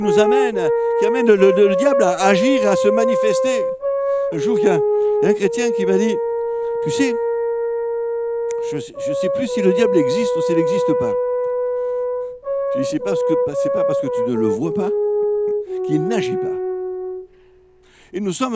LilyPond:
\new Staff \with { instrumentName = "horn" } { \time 4/4 \tempo 4 = 111 gis'4 ais'4. c''8 cis''4 | c''2. cis''4 | gis'2 ais'2~ | ais'1~ |
ais'8 cis''4 b'2~ b'8~ | b'2. cis''4 | b'4 cis''4 b'8 a'8 gis'4~ | gis'4 fis'2. | }